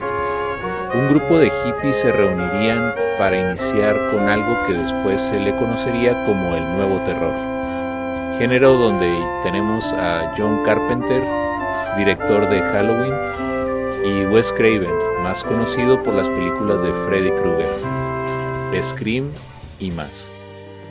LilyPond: <<
  \new Staff \with { instrumentName = "trumpet" } { \time 4/4 \tempo 4 = 101 cis''4. dis''8 f''4 dis''4 | f''4 g''4 e''4 f''4 | g''1~ | g''2~ g''8 a''8 g''8 a''8~ |
a''2~ a''8 ais''4 a''8 | g''8 f''4 g''8 f''8 e''8 d''4~ | d''4 c''4 d''4 e''4 | d''2 c''2 | }
  \new Staff \with { instrumentName = "horn" } { \time 4/4 gis'4 ais'8 c''8 cis''4 c''4 | cis''2 c''4. b'8 | c''1~ | c''1~ |
c''8 e''4 a'4 d''4 e''8~ | e''8 d''2 c''4 b'8~ | b'4 a'4 g'2 | a'4 g'2. | }
  \new Staff \with { instrumentName = "trombone" } { \time 4/4 f'4 fis'4 gis'2~ | gis'4 ais'4 g'4 f'4 | e'1~ | e'2~ e'8 f'4.~ |
f'8 e'4 f'4 g'8 f'4 | e'8 a'4 g'2~ g'8~ | g'4 e'8 f'8 e'8 d'8 c'4~ | c'4 b4 e'2 | }
  \new Staff \with { instrumentName = "tuba" } { \time 4/4 cis'4 fis4 cis4 gis4 | cis'4 ais4 c'4 d'4 | c'1~ | c'2~ c'8 f'4. |
e'8 d'8 cis'8 d'2 cis'8~ | cis'8 d'8 c'8 b4 c'4 g8~ | g4 a4 b4 c'4 | f4 g4 c2 | }
>>